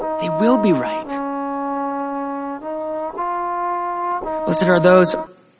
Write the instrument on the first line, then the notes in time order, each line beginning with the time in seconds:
trombone
0.00 D#4
1.05 C#4
2.60 D#4
3.16 F4
4.24 D#4